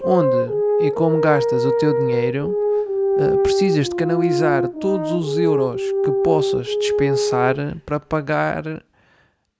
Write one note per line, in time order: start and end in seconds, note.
0.00 0.47 C5
0.47 0.93 G#4
0.93 2.35 A#4
2.38 2.85 G#4
2.85 3.80 G4
3.81 4.73 F4
4.73 5.21 D#4
5.21 5.69 G#4
5.71 6.63 G4
6.63 7.58 G#4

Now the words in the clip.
onde e como gastas o teu dinheiro, uh, precisas de canalizar todos os euros que possas dispensar para pagar